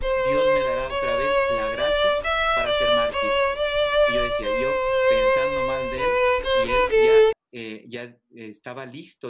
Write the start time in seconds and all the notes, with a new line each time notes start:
0.02 C5
0.89 C#5
1.76 D5
2.23 E5
2.65 D5
3.12 C#5
3.56 D5
4.42 C5
5.97 B4
6.43 C5
6.67 B4
6.90 A4